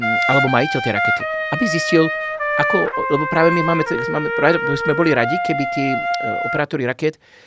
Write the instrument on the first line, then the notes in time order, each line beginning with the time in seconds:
trumpet
0.01 F5
0.47 G5
0.94 F5
1.19 D#5
2.39 D5
2.92 C5
3.86 A#4
5.18 F5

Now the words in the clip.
alebo majiteľ tej rakety, aby zistil, ako, lebo práve my máme, máme, práve sme boli radi, keby tí e, operátori raket